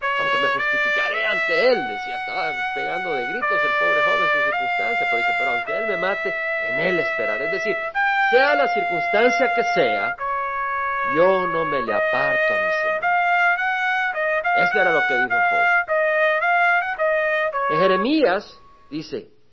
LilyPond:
\new Staff \with { instrumentName = "trumpet" } { \time 4/4 \tempo 4 = 106 cis''4 d''4 e''4 fis''4~ | fis''2 d''2 | f''2 e''2~ | e''2 g''4 f''4~ |
f''2 cis''2~ | cis''4 dis''2 f''4 | fis''4 dis''8 f''8 fis''4 f''4 | dis''4 f''8. fis''16 dis''4 cis''4 | }